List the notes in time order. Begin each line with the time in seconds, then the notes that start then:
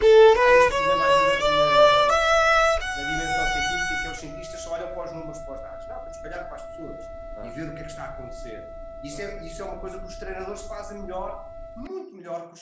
0.01 A4
0.35 B4
0.70 C#5
1.40 D5
2.09 E5
2.80 F#5
4.18 E5